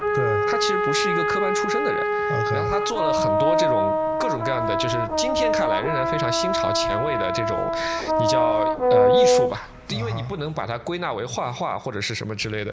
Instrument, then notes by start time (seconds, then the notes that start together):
trombone
0.00 G#4
2.94 D#4
4.39 E4
5.09 D#4
5.84 E4
8.06 D#4
8.77 B3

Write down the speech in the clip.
对，他其实不是一个科班出身的人，OK。然后他做了很多这种各种各样的，就是今天看来仍然非常新潮前卫的这种，你叫呃艺术吧，因为你不能把它归纳为画画或者是什么之类的。